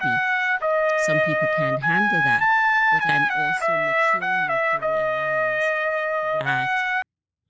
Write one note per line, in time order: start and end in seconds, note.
0.00 0.60 F#5
0.61 1.81 D#5
1.81 2.40 G#5
2.40 3.00 A5
3.00 3.29 G#5
3.29 3.59 F#5
3.60 4.20 E5
4.21 4.48 F#5
4.48 4.78 E5
4.81 6.45 D#5
6.45 7.02 F#5